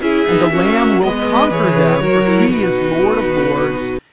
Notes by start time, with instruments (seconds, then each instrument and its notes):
0.00 cello C#4, viola E4, violin G#4 E5
0.26 cello B3, viola D#4
0.50 cello A#3, viola C#4, violin F#4
1.02 cello G#3, viola B3, violin B4 D#5
1.50 cello E3, viola G#4, violin C#5
1.99 cello F#3, viola F#4, violin A#4
2.26 viola E4
2.49 cello B2, viola D#4, violin F#4 B4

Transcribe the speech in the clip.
and the Lamb will conquer them, for he is Lord of lords